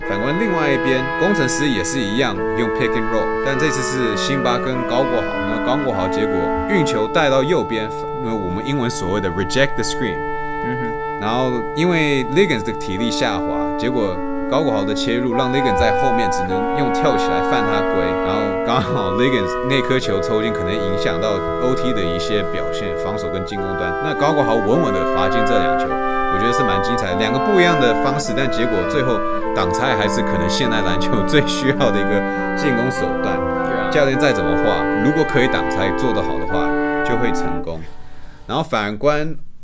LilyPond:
<<
  \new Staff \with { instrumentName = "flute" } { \time 4/4 \tempo 4 = 51 b'2 cis''4 dis''4 | e''2 fis''2~ | fis''1~ | fis''4 g''4 fis''4 e''4 |
dis''4 e''2. | g''4 e''8 f''8 g''4 f''4 | e''8 d''8 c''4 d''4 b'4 | c''4 b'4 a'2 | }
  \new Staff \with { instrumentName = "oboe" } { \time 4/4 gis'2 a'2 | b'4 a'2.~ | a'1~ | a'4 b'4 cis''2 |
b'1~ | b'4 c''4 d''4 c''4 | b'4 a'2 g'4~ | g'8 fis'8 g'2 fis'4 | }
  \new Staff \with { instrumentName = "clarinet" } { \time 4/4 e'2. fis'4 | e'8 d'8 cis'4 d'2~ | d'1~ | d'2 cis'2 |
fis'4 gis'2. | g'2. c'8 d'8 | e'2 d'2 | c'4 d'4 e'4 d'8 c'8 | }
  \new Staff \with { instrumentName = "bassoon" } { \time 4/4 e2 a4 gis8 fis8 | gis4 a4 d2~ | d2. d'4 | cis'4 b4 ais2 |
b4 e2. | e'8 d'8 c'4. b8 a4 | gis4 a8 g8 fis4 g8 fis8 | e4 d4 c4 d4 | }
>>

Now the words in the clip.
反观另外一边，工程师也是一样用 pick and roll，但这次是辛巴跟高国豪，那高国豪结果运球带到右边，因为我们英文所谓的 reject the screen，嗯哼，然后因为 Ligans 的体力下滑，结果。高国豪的切入让 Legans 在后面只能用跳起来犯他规，然后刚好 Legans 那颗球抽进，可能影响到 OT 的一些表现，防守跟进攻端。那高国豪稳稳的罚进这两球，我觉得是蛮精彩的。两个不一样的方式，但结果最后挡拆还是可能现代篮球最需要的一个进攻手段。教练再怎么画，如果可以挡拆做得好的话，就会成功。然后反观